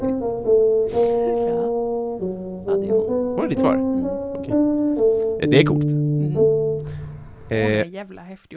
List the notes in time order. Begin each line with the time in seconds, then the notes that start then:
0.00 C4
0.21 A#3
0.44 A3
0.93 A#3
2.19 F#3
2.65 G3
2.88 A3
3.08 B3
3.55 C4
4.02 C#4
4.50 D4
4.96 A3
5.41 D3
6.34 A3